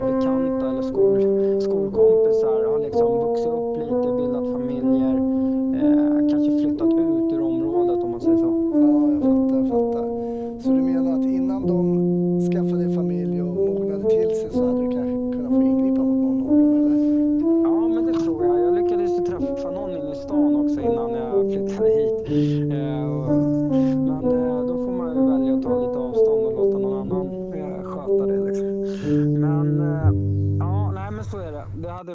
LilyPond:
\new Staff \with { instrumentName = "tuba" } { \time 4/4 \tempo 4 = 62 c'4 g4 a4 ais4 | b4 c'4 d'4 e'4 | f'8 e'8 d'8 c'8 ais4 c'4 | f2 g8 a8 b4 |
c'4 d'4 e'4 f'4 | cis'4 d'8 ais8 g8 a8 d4 | d'8 c'8 b4 c'8 b8 a8 g8 | fis4 g4 d4 g,4 | }